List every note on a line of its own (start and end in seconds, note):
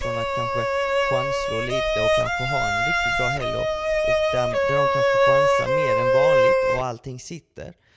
0.01 1.69 C#5
1.69 2.25 D#5
2.25 3.39 F5
3.41 4.53 D#5
4.53 5.65 C#5
5.65 6.78 C5